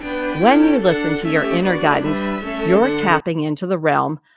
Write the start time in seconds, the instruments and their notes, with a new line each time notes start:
0.00 cello B3, viola D4, violin B4 G5
0.39 cello C#4, viola E4, violin A4
0.81 cello D4, viola D4, violin F#5
1.22 cello A3, viola C#4, violin E5
1.40 violin G4
1.61 cello B3, viola D4, violin F#4 D5
1.81 cello A3
2.03 cello G3, violin B4 E5
2.41 cello A3, viola C#4, violin A4
2.80 cello D3, viola D4, violin F#5
3.05 viola C#4